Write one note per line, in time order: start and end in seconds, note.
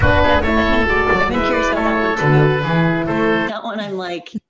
0.00 0.41 B3
0.00 0.43 D4
0.00 0.22 F#4
0.00 0.42 B4
0.22 0.42 G#4
0.42 0.86 A3
0.42 0.85 E4
0.42 1.30 A4
0.42 0.85 C#5
0.85 1.07 G#3
0.85 1.29 F#4
0.85 1.32 D5
1.11 1.31 F#3
1.31 1.74 G#3
1.31 2.18 E4
1.31 1.75 B4
1.31 1.52 E5
1.52 1.74 D5
1.74 2.18 A3
1.74 2.62 A4
1.74 2.17 C#5
2.17 2.63 D3
2.17 2.62 F#4
2.17 3.05 B4
2.62 3.07 E3
2.62 3.50 E4
2.62 3.06 G#4
3.06 3.50 A3
3.06 3.49 A4
3.06 3.50 C5